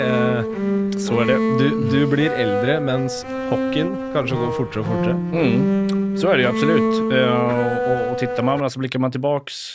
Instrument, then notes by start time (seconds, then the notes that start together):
double bass
0.00 A3
0.54 G3
1.11 A3
2.17 B3
3.22 C4
4.31 D#3
4.85 F3
5.40 G3
6.44 A3
7.51 B3